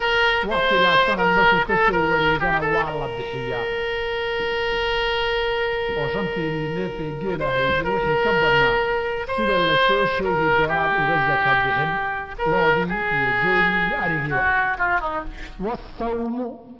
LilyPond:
\new Staff \with { instrumentName = "oboe" } { \time 4/4 \tempo 4 = 126 ais'4 c''4. ais'4 a'8 | ais'4 g'8 a'8 ais'2~ | ais'1~ | ais'2.~ ais'8 c''8~ |
c''8 ais'2. c''8~ | c''4. ais'4 g'4.~ | g'2 ais'4 gis'4~ | gis'2 fis'4 f'8 dis'8 | }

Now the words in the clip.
waktigaa sanad markuu ka soo wareegana waa la bixiyaa. Oo shantii neefay geel ahayd iyo wixii ka badnaa sida la soo sheegi doonaad uga zaka bixin loodii iyo geelii iyo arigiiba. Wasawmu